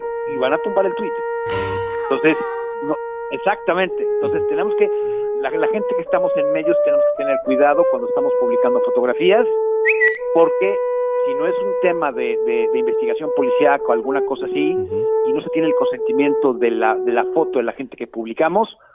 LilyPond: \new Staff \with { instrumentName = "horn" } { \time 4/4 \tempo 4 = 109 ais'1~ | ais'2. gis'4~ | gis'2 a'8 b'8 cis''4 | d''4 e''8 d''8 c''8 b'4.~ |
b'8 a'2 b'4.~ | b'2 a'2 | b'4 a'8 g'8 fis'4 a'4 | b'4 a'4 fis'2 | }